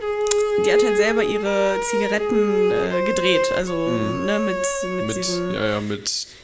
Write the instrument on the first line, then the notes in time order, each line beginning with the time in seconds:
violin
0.00 G#4
1.44 A#4
2.18 G#4
2.89 C5
3.66 C#5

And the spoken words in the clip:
die hat halt selber ihre Zigaretten äh, gedreht, also mhm. ne, mit, mit, mit diesen. Ja, ja, mit